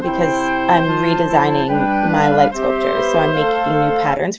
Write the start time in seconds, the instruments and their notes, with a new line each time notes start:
0.00 bassoon C3, clarinet E4, oboe C5, flute G5
0.85 bassoon F3, clarinet F4, flute A5
1.26 clarinet E4
1.67 bassoon G3, clarinet D4, oboe B4, flute G5
2.10 flute F5
2.50 bassoon C4, clarinet G4, oboe C5, flute E5
2.92 bassoon B3
3.33 bassoon A3, clarinet A4, flute F5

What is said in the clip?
because I'm redesigning my light sculptures. So I'm making new patterns